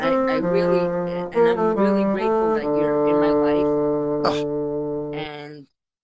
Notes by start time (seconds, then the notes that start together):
0.00 C4
0.41 F3
1.34 A#3
1.55 A3
1.75 G3
2.18 A3
2.60 D3